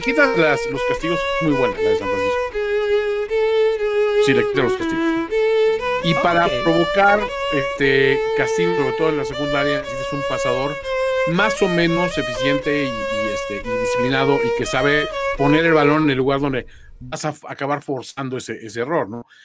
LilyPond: \new Staff \with { instrumentName = "violin" } { \time 4/4 \tempo 4 = 119 ais'4. b'8 cis''4 b'8 a'8 | b'4 gis'4. a'4 gis'8~ | gis'4 fis'8 e'4 a'4 b'8 | cis''8 d''4. cis''16 b'16 cis''4 a'8~ |
a'2~ a'8 d''4 cis''8~ | cis''4. c''4 cis''8 dis''8 cis''8 | dis''8 c''8 cis''2 b'4 | ais'4 dis''4 cis''8 b'8 ais'4 | }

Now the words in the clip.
quitas las, los castigos, es muy buena la de San Francisco. Si le quitas los castigos. Y para provocar este castigo, sobre todo en la secundaria, necesitas un pasador más o menos eficiente y, y, este, y disciplinado y que sabe poner el balón en el lugar donde vas a acabar forzando ese, ese error, ¿no?